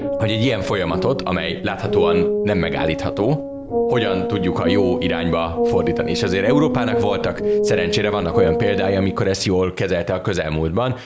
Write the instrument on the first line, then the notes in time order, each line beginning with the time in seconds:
tuba
0.00 C#4
0.91 F#3
1.86 G#3
2.76 C#4
3.70 A#3
4.62 B3
5.54 A#3
6.45 B3
6.90 A#3
7.38 G#3
8.30 A#3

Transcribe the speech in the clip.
hogy egy ilyen folyamatot, amely láthatóan nem megállítható, hogyan tudjuk a jó irányba fordítani. És azért Európának voltak, szerencsére vannak olyan példái, amikor ezt jól kezelte a közelmúltban.